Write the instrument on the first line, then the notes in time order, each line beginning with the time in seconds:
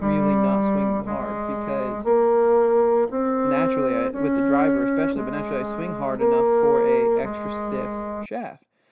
bassoon
0.00 G3
1.05 G#3
2.04 A#3
3.10 C4
4.12 C#4
5.15 G#3
6.18 A#3
7.23 G#3